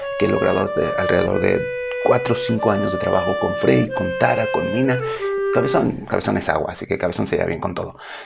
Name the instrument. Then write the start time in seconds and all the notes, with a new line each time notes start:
clarinet
0.00 C#5
0.64 D5
1.30 B4
2.57 D5
3.88 C5
4.84 B4
5.00 A4
5.19 G4